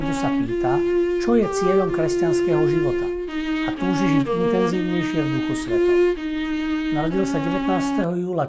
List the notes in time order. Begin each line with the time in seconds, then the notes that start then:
0.00 C#4
0.47 F4
1.42 G4
1.88 F4
3.28 D#4
3.78 C#4
4.25 A#3
4.72 D#4
5.68 F4
6.16 D#4
7.10 C#4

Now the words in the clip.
kto sa pýta, čo je cieľom kresťanského života a túži žiť intenzívnejšie v duchu svetom. Narodil sa 19. júla